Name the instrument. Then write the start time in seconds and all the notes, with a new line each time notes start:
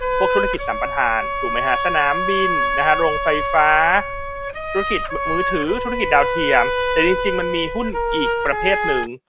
oboe
0.00 B4
0.58 C#5
4.53 D#5
5.08 C#5
5.67 B4
7.92 A#4
8.50 G#4